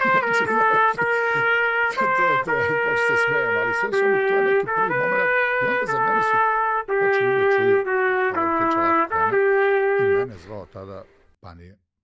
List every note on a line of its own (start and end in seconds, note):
0.00 0.21 C5
0.21 0.46 A#4
0.46 0.95 A4
0.97 1.95 A#4
1.96 2.45 C5
2.47 3.91 A#4
3.91 4.65 G4
4.66 4.89 A4
4.89 5.87 B4
5.87 6.85 A4
6.88 7.85 G4
7.85 8.34 F#4
8.35 9.09 E4
9.10 9.32 A4
9.32 10.30 G4